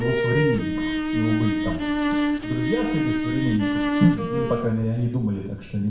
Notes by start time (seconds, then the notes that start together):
0.00 A#4
0.58 D#4
1.79 D4
2.42 D#4
3.59 D4
4.17 A#3